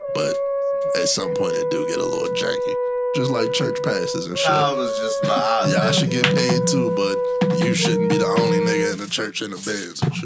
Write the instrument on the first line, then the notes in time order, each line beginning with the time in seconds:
horn
0.00 C#5
1.16 B4
4.32 C#5
6.07 B4
7.79 A#4